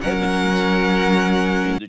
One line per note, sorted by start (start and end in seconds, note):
0.00 1.78 F#3
0.00 1.78 C#4
0.00 1.78 A#4
0.00 1.78 F#5